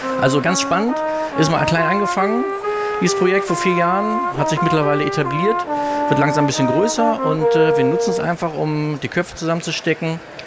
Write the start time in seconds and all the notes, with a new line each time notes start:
0.00 C4
0.43 C#4
0.88 D#4
1.31 C#4
1.54 D#4
1.76 F4
2.17 G4
2.62 G#4
3.05 G4
3.47 F4
4.37 D#4
4.56 F4
4.81 G4
5.24 F4
5.66 D4
6.53 D#4
6.96 D4
7.16 C4
7.40 A#3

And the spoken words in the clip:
Also ganz spannend. Ist mal klein angefangen, dieses Projekt vor vier Jahren hat sich mittlerweile etabliert, wird langsam ein bisschen größer und äh, wir nutzen es einfach, um die Köpfe zusammenzustecken